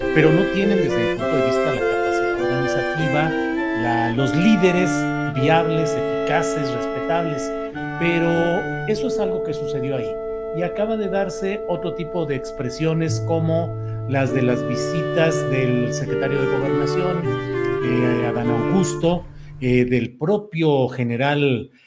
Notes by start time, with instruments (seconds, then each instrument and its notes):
0.00 tuba C4, viola E4, violin G4, clarinet C5
0.59 tuba F3, viola F4, violin A4
0.87 violin B4, clarinet D5
1.16 tuba C4, viola G4, violin C5, clarinet E5
1.76 tuba A3, viola F4, clarinet F5
2.37 tuba B3, violin D5, clarinet G5
2.96 tuba C4, viola E4, violin C5
3.27 violin A#4
3.55 tuba C#4, violin A4, clarinet A5
4.15 viola D4, tuba D4, clarinet F5
4.75 tuba D3
5.32 tuba A3, viola C#4, clarinet E5
7.72 tuba D3, viola D4, clarinet F#5
8.00 tuba E3
8.34 tuba F#3
8.59 tuba D3
8.91 tuba A3, viola C#4, clarinet E5
13.07 tuba A2
14.24 tuba D3, viola F#4, clarinet D5
16.05 tuba G3, viola D4, clarinet A#4
16.34 violin G4
16.62 tuba D3, violin F#4, clarinet A4
17.22 tuba B2, clarinet G4, violin G4
17.53 violin F4
17.80 tuba C#3, viola A3, violin E4
18.42 tuba D3, violin D4, clarinet F4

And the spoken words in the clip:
pero no tienen desde mi punto de vista la capacidad organizativa, los líderes viables, eficaces, respetables. Pero eso es algo que sucedió ahí. Y acaba de darse otro tipo de expresiones como las de las visitas del secretario de Gobernación, eh, Adán Augusto, eh, del propio general